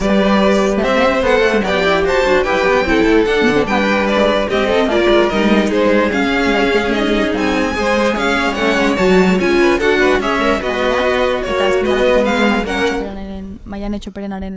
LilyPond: <<
  \new Staff \with { instrumentName = "violin" } { \time 4/4 \tempo 4 = 147 d''2 e''4 fis''4 | g''4 a''4 g''2 | fis''4 g''4 d''4 dis''4 | d''4 dis''4 c''4 f''4~ |
f''4 dis''4 gis''2 | f''4 fis''4 a''4 gis''4 | fis''4 e''4 dis''2 | cis''4 dis''4 f''4 fis''4 | }
  \new Staff \with { instrumentName = "violin" } { \time 4/4 b'2 c''2 | d''4 c''4 b'4 a'4~ | a'4 b'2 g'8 a'8 | ais'2 gis'2~ |
gis'2. c''4 | cis''2.~ cis''8 b'8 | a'8 b'8 cis''4 fis'2~ | fis'4 b'2 ais'4 | }
  \new Staff \with { instrumentName = "viola" } { \time 4/4 g'2. a'4 | g'4. fis'8 g'4 e'4 | d'2. c'4 | f'4 dis'2 cis'4~ |
cis'4 dis'2 gis'4~ | gis'4 cis'4 fis'4 f'4 | fis'4 gis'8 ais'8 b'2 | fis'2 b4 cis'4 | }
  \new Staff \with { instrumentName = "cello" } { \time 4/4 g2 c'4 b8 a8 | b8 e'8 fis'8 d'8 e'8 b8 c'8 a8 | d'8 d8 g2 c'4 | ais8 gis8 g4 gis4 cis'4~ |
cis'2 c'4 gis4 | cis'4 a8 gis8 fis4 cis'4 | d'4 cis'4 b2 | ais4 b4 gis4 ais4 | }
>>